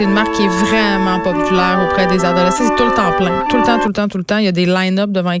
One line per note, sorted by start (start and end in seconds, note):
0.00 1.29 A3
0.00 1.28 E4
0.00 1.29 C#5
0.00 1.71 A5
1.28 1.50 D4
1.28 1.71 F#4
1.28 2.17 D5
1.52 1.73 C#4
1.71 2.17 B3
1.71 2.57 G4
1.71 2.15 G5
2.17 2.56 C4
2.17 2.60 E5
2.17 3.03 A5
2.56 2.78 D4
2.56 3.01 F#4
2.56 3.22 D5
2.84 3.00 C4
3.00 3.21 B3
3.00 3.45 G4
3.00 3.24 G5
3.22 3.45 C4
3.22 3.44 E5
3.22 3.88 A5
3.45 3.88 D4
3.45 3.88 F#4
3.45 3.66 D5
3.67 3.88 C5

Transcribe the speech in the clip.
une marque qui est vraiment populaire auprès des adolescents, c'est tout le temps plein, tout le temps, tout le temps, tout le temps, il y a des line-up devant les